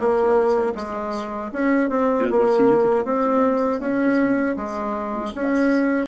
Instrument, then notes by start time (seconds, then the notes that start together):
bassoon
0.00 A#3
0.75 G#3
1.52 C#4
1.89 C4
2.30 A#3
3.04 C4
3.80 C#4
4.56 G#3
5.34 C#4